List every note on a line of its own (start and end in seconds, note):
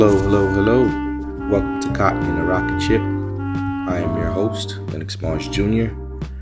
0.00 1.32 D4
1.35 1.99 C#4
1.99 3.31 D4
3.33 3.97 C#4
3.97 4.63 A3